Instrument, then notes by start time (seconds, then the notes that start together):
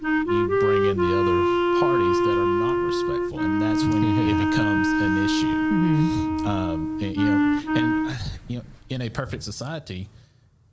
clarinet
0.00 D#4
0.25 F4
0.48 G4
0.95 F4
3.33 D#4
7.13 D4
7.63 D#4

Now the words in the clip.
you bring in the other parties that are not respectful, and that's when it becomes an issue. Um, and, you know, and you know, in a perfect society,